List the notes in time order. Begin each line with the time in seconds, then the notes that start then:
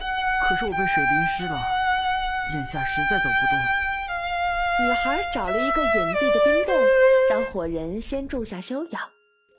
0.00 F#5
0.71 G5
1.39 F#5
2.73 G5
4.08 F5
5.47 E5
6.13 D5
6.67 C5